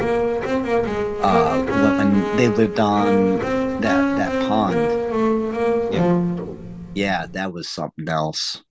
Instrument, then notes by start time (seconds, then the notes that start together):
double bass
0.00 A#3
0.44 C4
0.63 A#3
0.85 G#3
1.29 A#3
1.46 C4
1.70 C#4
2.12 G#3
2.98 A#3
3.42 C4
3.84 C#4
4.25 C4
4.71 A#3
5.12 A3
5.52 A#3
5.96 F3